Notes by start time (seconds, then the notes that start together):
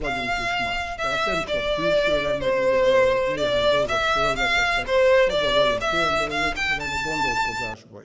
0.03 F5
0.97 E5
1.47 D5
2.40 C5
3.37 D5
3.88 E5
4.35 F5
4.86 C5
5.29 D5
5.80 E5
6.30 F5
6.56 G5
6.79 A5